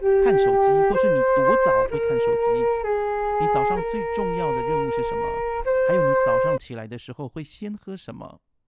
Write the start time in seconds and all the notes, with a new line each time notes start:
0.00 G4
0.93 C5
1.90 A#4
2.83 G#4
3.76 A#4
5.65 C5